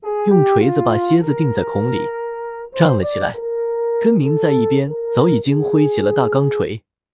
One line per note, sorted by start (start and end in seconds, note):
0.02 0.30 G#4
0.30 0.60 G4
0.60 1.20 F4
1.20 2.71 A#4
2.72 3.01 C5
3.01 3.32 D5
3.34 4.22 A#4
4.22 4.82 A4
4.86 5.44 A#4
5.44 6.66 G#4